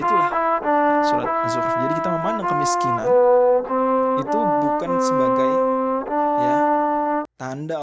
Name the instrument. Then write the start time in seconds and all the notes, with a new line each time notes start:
trombone
0.01 F4
0.31 E4
0.62 D4
1.24 E4
2.41 F4
3.02 B3
3.68 C4
4.25 D4
4.84 C4
6.06 D4